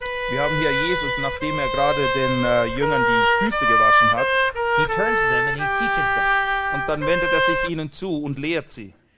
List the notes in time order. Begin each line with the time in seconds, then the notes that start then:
0.01 B4
1.40 C5
2.80 A#4
3.51 D5
4.16 C5
4.54 A#4
4.87 A4
5.58 G4
7.00 C5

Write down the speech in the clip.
Wir haben hier Jesus, nachdem er gerade den äh, Jüngern die Füße gewaschen hat. He turns to them and he teaches them. Und dann wendet er sich ihnen zu und lehrt sie.